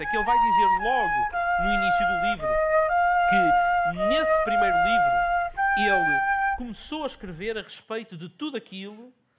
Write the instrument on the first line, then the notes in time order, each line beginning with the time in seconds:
flute
0.00 G#5
0.25 A#5
0.78 G#5
1.31 F5
2.38 D#5
2.89 F5
3.95 D#5
4.45 F5
5.56 G5